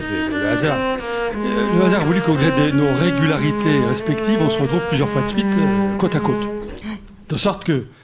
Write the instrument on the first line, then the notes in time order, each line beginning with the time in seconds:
cello
0.00 D#4
0.31 D4
0.66 C4
0.99 A#3
1.34 G#3
2.03 A#3
2.35 C4
2.70 C#4
3.35 G#3
3.99 A3
4.64 A#3
5.02 G#3
5.33 G3
6.02 G#3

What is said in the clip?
que le, le- le hasard. Euh, Le hasard a voulu qu'au gré de nos régularités respectives, on se retrouve plusieurs fois de suite euh, côte à côte. De sorte que